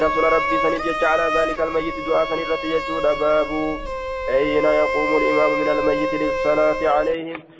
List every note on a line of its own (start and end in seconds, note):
0.00 0.77 C#5
0.78 1.55 D#5
1.56 3.85 C#5
3.85 7.12 C5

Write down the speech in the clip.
رسول ربي سنجد على ذلك الميت دعاء سنرت يجود باب أين يقوم الإمام من الميت للصلاة عليه